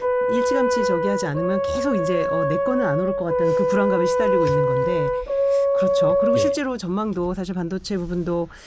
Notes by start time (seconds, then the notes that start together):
0.00 B4
1.33 C#5
3.27 B4
5.26 C#5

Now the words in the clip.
일찌감치 저기 하지 않으면 계속 이제 어, 내 거는 안 오를 것 같다는 그 불안감에 시달리고 있는 건데 그렇죠. 그리고 예. 실제로 전망도 사실 반도체 부분도